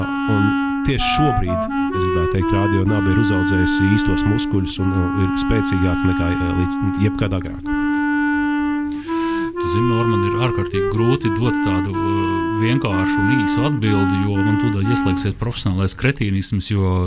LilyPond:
\new Staff \with { instrumentName = "clarinet" } { \time 4/4 \tempo 4 = 126 cis'2 b4 a8 cis'8 | fis'4 e'4 d'2~ | d'2 cis'2~ | cis'1 |
d'2. e'4 | f'2~ f'8 g'8 f'8 e'8 | d'4 e'2 d'4~ | d'4 cis'4 d'4 cis'4 | }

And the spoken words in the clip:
un tieši šobrīd, es gribētu teikt, radio naba ir uzaugusi īstos muskuļus un uh, ir spēcīgāka nekā līdz jebkad agrāk. Tu zini, Norman, ir ārkārtīgi grūti dot tādu uh, vienkāršu un īsu atbildi, jo man tūdaļ ieslēgsies profesionālais kretīnisms, jo